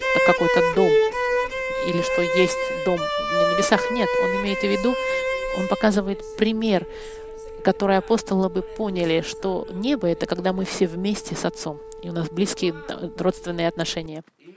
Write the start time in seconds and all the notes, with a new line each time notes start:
0.00 C5
0.37 B4
0.74 A4
1.11 B4
1.49 C5
2.97 D5
3.71 B4
4.46 C5
5.91 A4